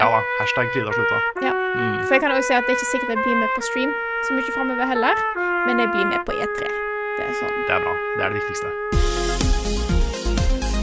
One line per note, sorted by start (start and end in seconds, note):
0.00 0.89 B4
0.89 1.34 A#4
1.36 2.25 F#4
2.27 3.14 B4
3.14 3.59 C5
3.59 4.94 A#4
4.94 5.35 A4
5.35 6.25 F4
6.28 9.41 G#4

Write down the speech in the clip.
Ja da. Hashtag Frida slutta. Ja. Mm. For jeg kan også si at det er ikke sikkert jeg blir med på stream så mye framover heller, men jeg blir med på E3. Det er sånn. Det er bra. Det er det viktigste.